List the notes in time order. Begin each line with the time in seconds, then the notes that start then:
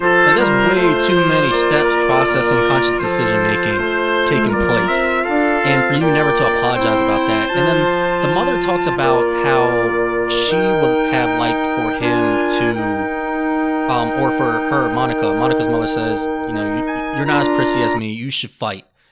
0.00 F3 F4 A4 C5
0.37 G3 A#4
0.74 A3 C5
1.14 F3
1.50 A#3 D5
1.83 A#4
2.08 A4
2.27 A#2 A#4
2.99 F3 A4 C5
3.75 A3 C5
4.48 A#3 A#4 D5
4.87 C4 E5
5.24 D4 A4 F5
5.62 C4
6.00 A#3 D5 G5
6.73 C4 E4 C5
7.48 F3 F4 A5
8.98 A#3 A#4 D5
9.76 A#2
10.46 D#3 D#4 G5
11.24 D#4
11.99 D4 F4 G#5
12.74 D#4 G5
14.98 D#3
16.52 D#4
16.86 G#5
17.25 D4 F4 A#5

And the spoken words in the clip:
Like that's way too many steps processing conscious decision making taking mm-hmm. place. And for you never to apologize about that. And then the mother talks about how she would have liked for him to um or for her monica monica's mother says you know you, you're not as prissy as me you should fight